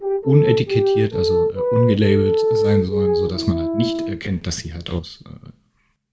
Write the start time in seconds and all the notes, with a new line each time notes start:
0.00 G4
0.23 A4
0.66 G4
1.11 A4
1.55 B4
2.00 A4
2.88 G#4
3.33 E4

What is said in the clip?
unetikettiert, also äh, ungelabelt sein sollen, sodass man halt nicht erkennt, dass sie halt aus äh,